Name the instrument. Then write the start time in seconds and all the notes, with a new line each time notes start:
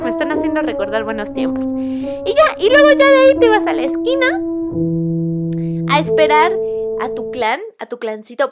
tuba
0.00 E4
0.36 D#4
0.68 C#4
1.34 C4
2.01 C#4
2.68 D#4
3.36 E4
4.72 E3
6.05 A3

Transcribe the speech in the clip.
Me están haciendo recordar buenos tiempos. Y ya, y luego ya de ahí te ibas a la esquina a esperar a tu clan, a tu clancito.